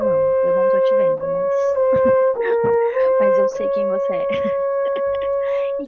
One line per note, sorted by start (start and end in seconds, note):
0.00 1.18 C5
1.20 1.75 C#5
1.75 2.34 C5
2.35 2.92 A#4
2.92 3.51 C5
3.52 5.87 C#5